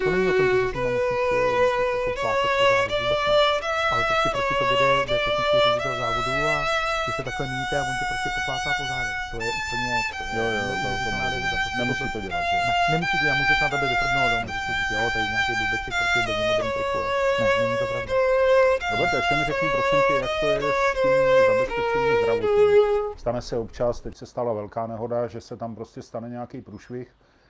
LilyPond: \new Staff \with { instrumentName = "violin" } { \time 4/4 \tempo 4 = 83 fis'4 b'2 cis''4 | d''4 e''4 cis''4 d''4 | e''2 fis''2~ | fis''4 a''4 g''2~ |
g''4 f''4 g''4 f''4 | g''2 f''8 dis''8 cis''4~ | cis''4 c''4 f''4 cis''4 | dis''8 cis''8 c''4 ais'4 gis'4 | }